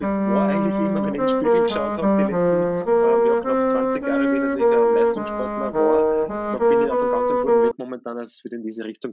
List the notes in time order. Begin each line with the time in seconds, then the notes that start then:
0.01 G3
1.17 C4
1.43 A#3
1.69 G#3
2.01 G3
2.30 F3
2.85 A#3
3.43 C4
4.01 C#4
4.58 A#3
5.14 G#3
5.72 D#3
6.28 G#3
6.59 A#3
6.89 B3
7.45 A#3